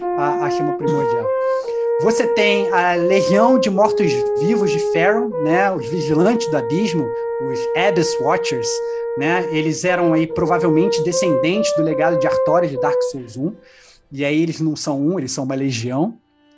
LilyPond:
\new Staff \with { instrumentName = "horn" } { \time 4/4 \tempo 4 = 146 f'2 ais'4 c''4 | ais'2. c''4~ | c''4 gis'2.~ | gis'4 b'4 ais'2~ |
ais'1~ | ais'1 | c''4 ais'2 c''4 | d''4 c''2 b'4 | }